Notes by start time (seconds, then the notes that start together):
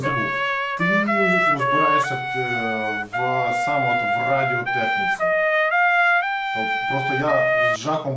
0.02 C#5
0.79 D5
1.06 E5
1.58 C#5
2.03 F#5
3.12 F5
4.65 G5
5.19 D#5
5.70 F5
6.22 G5
7.26 D#5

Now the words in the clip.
забув, ти розбираєшся в, в саме от в радіотехніці. Тобто просто я з жахом